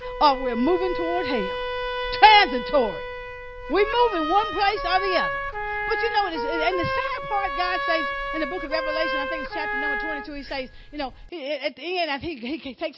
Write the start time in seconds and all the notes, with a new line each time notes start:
0.00 B4
3.76 C#5
3.96 D#5
4.74 C#5
5.52 G#4
6.33 A#4
6.70 C5
7.12 C#5
8.69 C5
9.50 G#4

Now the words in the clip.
or we're moving toward hell. Transitory. We move in one place or the other. But you know, and the sad part, God says in the book of Revelation, I think it's chapter number 22, he says, you know, at the end, he, he takes